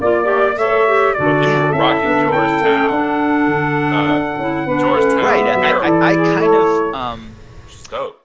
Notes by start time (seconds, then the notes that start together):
0.00 A#3 F4 D5
0.24 G4
0.57 A3 A4 C#5 E5
0.87 G4
1.14 D3 F#4 A4 D5
1.72 C#4 E4 E5
2.01 B3 D4
2.31 C#4 E4 G5
2.60 A3 C#4
2.88 D4 F#5
3.47 D3
4.08 D4
4.37 C#4 E4
4.65 B3 D4 B4
4.93 A3 C#4
5.22 G#3 B3 E5
5.54 F#3
5.80 E3 E4 A4 D5
6.13 G#4
6.37 A3 A4 C#5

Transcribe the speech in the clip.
going on so but people yeah. were rocking georgetown uh georgetown right I, I, I, kind of um which is dope